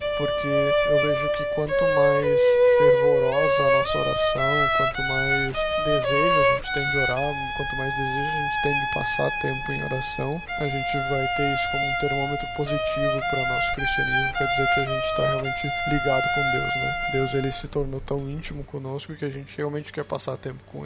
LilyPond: \new Staff \with { instrumentName = "violin" } { \time 4/4 \tempo 4 = 109 d''2. cis''4 | b'2 cis''4 dis''4 | e''4 fis''4 dis''4 cis''4 | fis''4 gis''2.~ |
gis''2. f''4~ | f''2. dis''4 | f''4 g''4 f''4 dis''4 | f''1 | }